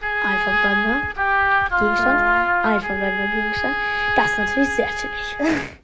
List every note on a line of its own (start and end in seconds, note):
0.01 1.14 G#4
1.16 1.70 G4
1.70 2.81 F4
2.81 5.64 G#4